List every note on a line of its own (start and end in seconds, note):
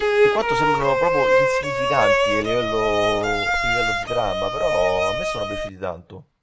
0.00 0.39 G#4
0.41 0.81 A#4
0.83 1.62 C5
1.62 2.43 C#5
2.44 3.23 D#5
3.23 4.04 F5
4.07 5.69 D#5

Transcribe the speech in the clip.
per quanto sembrano proprio insignificanti a livello, a livello di trama, però a me sono piaciuti tanto.